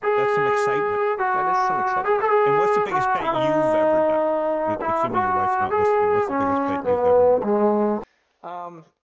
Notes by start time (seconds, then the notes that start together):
0.02 G#4
1.18 F#4
2.04 G#4
2.21 A4
2.29 G#4
2.91 F#4
3.21 E4
3.33 D#4
4.81 E4
5.13 F#4
5.70 G#4
6.28 C#4
6.83 B3
7.43 G#3